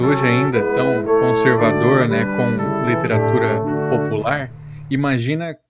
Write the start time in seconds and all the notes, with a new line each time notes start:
0.00 F#3 C#4 F#4 A4
0.51 G#3 B3 E4 B4
1.05 A3 C#5
1.56 D3 F#4 D5
2.06 G3 D4 B4
2.58 C#3 E4 A4
2.87 E3
3.09 A2 A3 D4 G4
3.38 C#4
3.61 D3 D4 F#4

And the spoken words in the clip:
hoje ainda tão conservador, né, com literatura popular, imagina